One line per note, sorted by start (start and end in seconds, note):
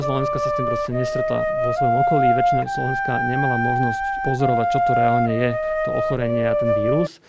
0.00 0.88 D5
0.90 1.76 D#5
1.76 2.64 F5
2.64 4.39 G5
4.39 5.27 F5
5.27 6.15 D#5
6.18 7.07 D5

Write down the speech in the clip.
Slovenska sa s tým proste nestretla vo svojom okolí, väčšina Slovenska nemala možnosť pozorovať, čo to reálne je, to ochorenie a ten vírus.